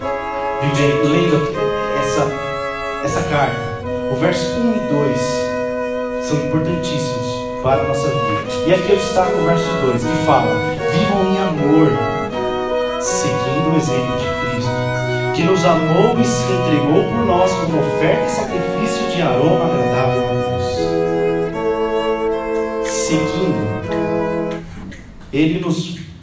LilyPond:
<<
  \new Staff \with { instrumentName = "violin" } { \time 4/4 \tempo 4 = 78 cis''2 dis''4 e''4 | fis''4 dis''2.~ | dis''2 cis''4 dis''4 | e''4 fis''4 cis''8 dis''8 e''4 |
dis''4 cis''4 dis''8 e''8 fis''4 | e''4 dis''4 cis''4 b'4 | cis''4 dis''2 gis'4 | cis''4 c''2 b'4 | }
  \new Staff \with { instrumentName = "flute" } { \time 4/4 gis'4 cis''4 c''4 cis''4~ | cis''4 b'2.~ | b'2 cis''4 b'4~ | b'2 ais'4 gis'4 |
fis'8 b'4 ais'8 b'4. fis'8 | gis'8 ais'8 b'4 ais'4 gis'4 | fis'2. e'4~ | e'2 dis'4 e'4 | }
  \new Staff \with { instrumentName = "trombone" } { \time 4/4 e'2 gis'2 | fis'1~ | fis'1 | b8 cis'8 dis'8 b8 fis'4 b8 cis'8 |
dis'8. e'16 fis'4. e'8 dis'4 | e'4 fis'4. e'8 dis'4 | cis'4 b2. | a2 fis4 gis4 | }
  \new Staff \with { instrumentName = "tuba" } { \time 4/4 cis'4 a4 gis4 cis'4 | ais4 b2.~ | b2 ais4 b8 ais8 | gis4 dis4 ais8 fis8 gis8 ais8 |
b4 fis4 b4 b,4 | e4 b,4 fis4 gis4 | ais4 b4 b,4 e4 | a2. e4 | }
>>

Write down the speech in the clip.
vivendo, lendo essa, essa carta. O verso 1 e 2 são importantíssimos para a nossa vida. E aqui eu destaco o verso 2, que fala: Vivam em amor, seguindo o exemplo de Cristo que nos amou e se entregou por nós como oferta e sacrifício de aroma agradável a Deus. Seguindo, ele nos